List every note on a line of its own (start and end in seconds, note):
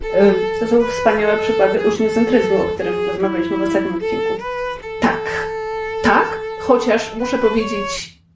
0.02 0.79 A4
0.79 1.19 B4
1.21 1.77 A4
1.77 1.97 G#4
1.98 2.78 A4
2.79 3.19 G#4
3.21 4.00 E4
4.00 4.39 A4
4.39 4.79 B4
4.82 7.19 A4
7.19 7.58 B4
7.58 7.98 C#5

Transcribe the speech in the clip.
To są wspaniałe przykłady uczniocentryzmu, o którym rozmawialiśmy w ostatnim odcinku. Tak, tak, chociaż muszę powiedzieć,